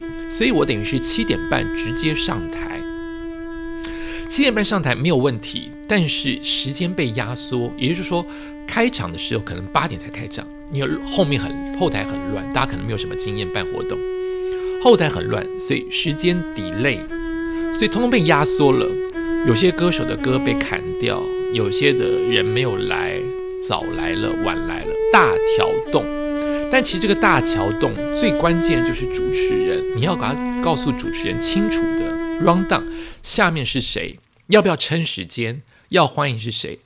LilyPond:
\new Staff \with { instrumentName = "viola" } { \time 4/4 \tempo 4 = 58 e'1~ | e'4 d'2.~ | d'2~ d'8 cis'4.~ | cis'8 fis'2. dis'8~ |
dis'8 e'4 fis'4 e'8 dis'8 cis'8 | fis'2. e'4 | a'4 d'4 e'4 d'8 e'8 | fis'4 b4 e'2 | }